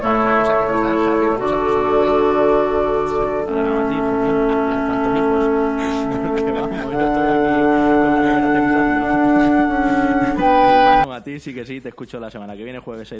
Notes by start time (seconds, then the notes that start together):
0.00 A3 E4 C#5
0.69 E4 A4
1.36 D3 F#4 D5
3.46 A3 C#4 E5
6.90 D3 D4 F#5
9.00 D4
9.67 C#4
10.34 B3 B4 G5